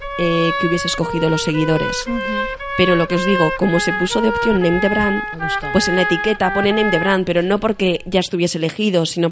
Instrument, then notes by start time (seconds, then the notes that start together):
oboe
0.00 C#5
1.01 A#4
1.53 B4
2.05 C5
2.59 C#5
3.08 C5
3.60 G#4
4.10 A#4
4.59 G#4
5.39 G4
5.61 G#4
6.41 G4
6.68 G#4